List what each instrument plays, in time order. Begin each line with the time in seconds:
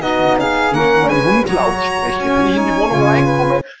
0.00 double bass B3, saxophone D#4, flute F#4, violin D#5
0.39 flute G#4, violin F5
0.71 double bass A#3, saxophone C#4, flute A#4, violin F#5
1.07 double bass G#3, flute B4, violin G#5
1.44 double bass F#3, saxophone F#4, flute C#5, violin A#5
2.19 double bass C#4, violin G#5
2.52 saxophone D#4
2.88 double bass C#3, saxophone F4
3.24 flute B4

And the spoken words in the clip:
ich von, mein, wenn ich von meinem Rundlauf spreche. Wenn ich in die Wohnung reinkomme,